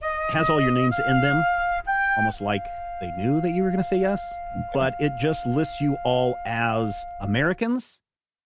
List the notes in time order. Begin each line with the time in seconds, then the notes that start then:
0.01 D#5
0.90 F5
1.86 G5
2.32 F5